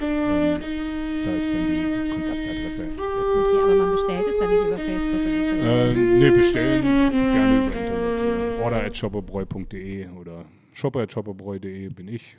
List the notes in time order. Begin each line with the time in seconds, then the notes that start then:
0.00 D4
0.60 D#4
2.98 G4
4.14 G#4
4.77 D#4
5.94 F4
6.54 D#4
6.82 C#4
7.11 C4
7.73 A#3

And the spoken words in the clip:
Ähm, da ist dann die Kontaktadresse etc. Okay, aber man bestellt es ja nicht über Facebook und Instagram. Ähm, nee, bestellen gerne über Internet. Äh, order at shopperbräu.de oder shopper at shopperbräu.de bin ich.